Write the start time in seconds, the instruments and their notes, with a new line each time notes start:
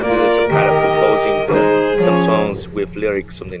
0.00 double bass A#3, saxophone F4, violin A#4, clarinet D5
0.47 double bass D#3, saxophone G4, clarinet D#5
1.48 double bass G#3, saxophone D#4, violin G#4, clarinet C5
1.98 double bass F3, saxophone C#4, clarinet C#5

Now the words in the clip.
or some kind of composing the some songs with lyrics, something